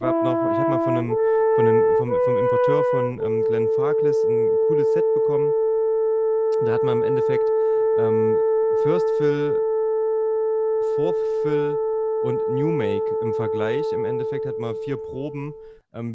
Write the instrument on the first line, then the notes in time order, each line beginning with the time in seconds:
horn
0.01 E4
1.08 A4
2.07 B4
3.18 A4